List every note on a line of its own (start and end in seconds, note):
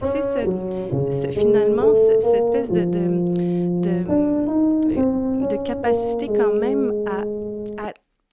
0.01 0.45 C#4
0.45 0.89 F#3
0.91 1.35 C#3
1.35 1.79 G#3
1.80 2.23 A3
2.23 2.67 A#3
2.70 4.04 F3
4.08 4.47 D4
4.47 4.92 D#4
4.95 5.40 C4
5.40 5.83 C#4
5.83 6.26 A#3
6.26 7.83 G#3